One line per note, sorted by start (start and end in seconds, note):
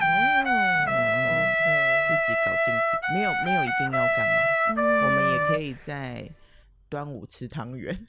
0.00 0.43 G5
0.45 0.86 F#5
0.86 3.02 E5
3.02 3.45 F#5
3.46 3.67 G5
3.67 3.88 F#5
3.92 4.76 E5
4.76 5.62 D5